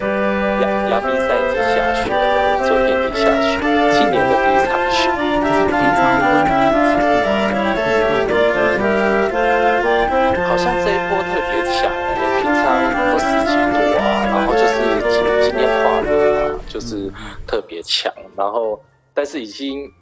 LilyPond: <<
  \new Staff \with { instrumentName = "flute" } { \time 4/4 \tempo 4 = 116 d''2 e''4 f''4 | g''4 e''2 f''4 | g''4 a''4 ais''4 a''4 | g''4 f''4 e''8 f''16 g''16 e''4 |
d''4 e''4 f''4 g''4 | a''2~ a''8 g''8 a''4~ | a''4 g''4 f''4 e''8 f''16 g''16 | f''8 e''8 d''4 e''4 d''4 | }
  \new Staff \with { instrumentName = "clarinet" } { \time 4/4 b'2 c''2 | d''4 c''4 e''4 d''4 | c''2 d''8 e''8 f''4~ | f''8 e''4 d''4 cis''4. |
d''8 c''8 ais'4 c''4 d''8 c''8~ | c''1 | f''4. e''4 d''4 cis''16 b'16 | cis''4 d''4 cis''4 a'4 | }
  \new Staff \with { instrumentName = "cello" } { \time 4/4 g'2. a'4 | g'2 a'8 ais'8 a'4 | g'4 f'4. g'8 f'8 e'8 | d'8 e'8 f'8 a'8 ais'8 e'8 a'8 g'8 |
f'4 g'4 f'4. e'8 | f'2.~ f'8 g'8 | f'8 e'8 d'8 e'8 f'8 a'8 ais'8 e'8 | a'8 g'8 f'8 fis'8 g'4 fis'4 | }
  \new Staff \with { instrumentName = "bassoon" } { \time 4/4 g2 c'8 b8 a4 | b4 c'4 cis'4 d'4 | e'4 f'8 e'8 d'4. c'8 | b8 cis'8 d'4 g4 a4 |
ais8 a8 g4 a4 ais8 c'8 | f2 f'4. e'8 | d'8 c'8 b8 cis'8 d'4 g4 | a4 ais4 a4 d4 | }
>>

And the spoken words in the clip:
阳阳明山已经下雪了，昨天已经下雪。今年的第一场雪，可是平常的温度是几度啊？嗯、不，不可能到零度这样子。好像这一波特别强哎，平常都十几度啊，然后就是今今天跨年嘛，就是特别强，嗯、然后但是已经